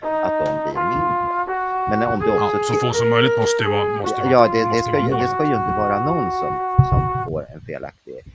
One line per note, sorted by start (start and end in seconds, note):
0.03 0.75 D#4
0.75 1.47 F4
1.47 2.20 F#4
2.20 2.93 G#4
2.93 3.64 A#4
3.64 4.00 G#4
4.03 4.37 F#4
4.37 5.10 F4
5.10 7.28 F#4